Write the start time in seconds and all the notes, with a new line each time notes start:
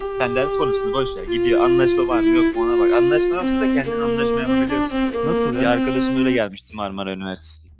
0.00 G4
1.27 F4
2.10 E4
2.54 F4
3.40 C4
3.85 A#3
4.45 C4
4.68 D4
4.89 C4
5.13 A#3
5.53 C4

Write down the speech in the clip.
Sen ders konusunu boş ver. Gidiyor anlaşma var mı yok mu ona bak. Anlaşma yoksa da kendin anlaşma yapabiliyorsun. Nasıl Bir ya? arkadaşım öyle gelmişti Marmara Üniversitesi'ne.